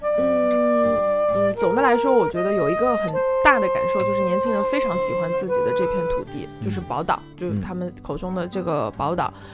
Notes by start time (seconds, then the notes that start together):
0.00 D5
1.54 A#4
2.33 D#5
3.12 C5
5.46 B4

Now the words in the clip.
嗯嗯，总的来说，我觉得有一个很大的感受，就是年轻人非常喜欢自己的这片土地，就是嗯宝岛，就是嗯他们口中的这个宝岛。